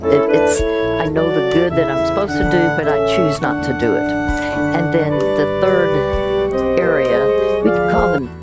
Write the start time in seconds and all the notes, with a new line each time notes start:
0.01 A3 C#4 E4 A4
0.27 D4 B4
0.54 E4 A4 C#5
1.13 F#3 F#4 D5
1.68 C#3 E4 E5
2.26 D3 D4 F#5
2.81 A3 C#4 E5
3.40 D4 F#5
4.53 D3
5.08 B4 D5
5.14 G3
5.66 G4
6.50 C4 C5 D#5
6.79 A#3
7.07 G#3 G#4
7.35 G3
7.61 F3 D5 F5
7.92 C5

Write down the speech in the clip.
It, it's I know the good that I'm supposed to do, but I choose not to do it. And then the third area, we could call them